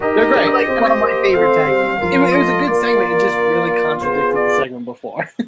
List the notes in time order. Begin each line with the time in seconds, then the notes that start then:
0.00 D#4 G4 A#4 D#5
0.33 D4
0.66 C4 C5
0.99 A#3
1.32 A3 C4 F5
1.65 G3
1.98 F3 F4 A#4
2.31 A4 D#5
2.66 A#3 A#4 D5
4.00 B3 G#4 C5
4.35 D5